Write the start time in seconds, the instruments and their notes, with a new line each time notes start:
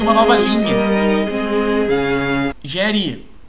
0.00 cello G#3, viola C4, violin G#4 D#5
0.63 cello G3, viola A#3, violin A#4
0.96 viola D#4
1.25 cello G#3, viola C4, violin G#4
1.88 cello C#3, viola C#4, violin F5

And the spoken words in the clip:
uma nova linha. Engenharia.